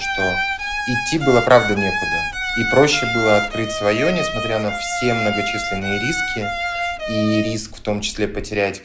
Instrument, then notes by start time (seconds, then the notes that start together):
violin
0.00 G5
0.58 G#5
1.20 F5
1.49 F#5
1.76 G#5
2.32 F#5
2.91 F5
3.50 D#5
4.67 F5
5.81 F#5
6.41 F5
6.98 D#5